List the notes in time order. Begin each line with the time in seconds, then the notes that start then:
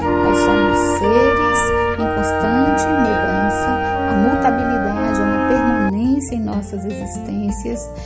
0.00 D4 F4 A#4 A#5
1.00 A#3 A#4 D5
1.97 D#4 D#5 G5
3.92 C#4
4.92 C4 D#4 G#5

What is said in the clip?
nós somos seres em constante mudança, a mutabilidade é uma permanência em nossas existências